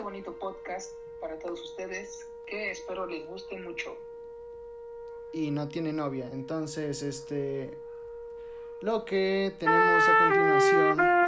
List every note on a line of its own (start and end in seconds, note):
0.00 9.65 A#4
9.65 10.29 A4
10.29 10.94 G4
10.97 11.27 F4